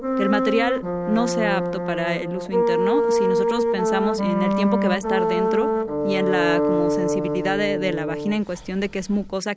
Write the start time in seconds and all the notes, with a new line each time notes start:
0.00 C4
0.81 F3
2.51 A#3
3.76 A3
4.16 G3
5.02 A3
5.86 D3